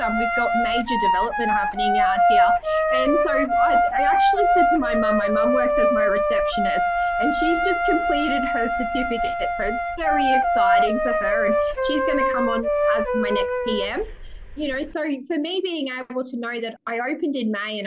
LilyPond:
\new Staff \with { instrumentName = "flute" } { \time 4/4 \tempo 4 = 138 f''2 ais''4 gis''4 | fis''4 f''4 dis''4 d''8 dis''8 | f''4 g''4 f''4 dis''4 | d''2. f''4~ |
f''1~ | f''2. g''4 | f''4 dis''4 d''4 c''4~ | c''4 d''4 b'2 | }